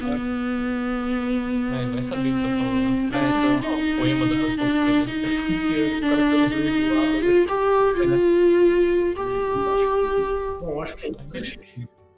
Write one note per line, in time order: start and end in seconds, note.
0.00 2.13 B3
2.13 3.10 C4
3.12 3.60 D4
3.62 4.57 D#4
4.57 5.06 D4
5.06 6.02 D#4
6.02 6.50 D4
6.50 7.21 D#4
7.21 7.45 F4
7.48 7.94 G4
7.94 9.15 F4
9.16 10.61 G4